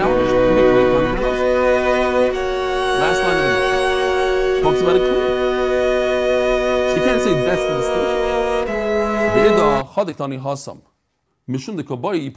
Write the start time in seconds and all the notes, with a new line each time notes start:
0.00 B2 D#4 F#4 B4
1.16 B3 F#4 B4 D#5
2.31 A#3 C#5 F#5
4.62 B3 B4 D#5
7.52 A#3
8.66 G#3 G#4 E5